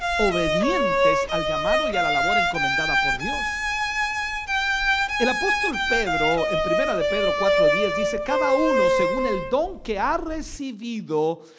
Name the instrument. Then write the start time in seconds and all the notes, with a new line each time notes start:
violin
0.00 F5
0.30 D#5
0.62 C#5
1.28 D#5
1.93 F5
2.54 G5
3.19 G#5
4.47 G5
5.08 G#5
5.73 G5
6.06 F5
6.36 D#5
7.00 D5
8.27 C5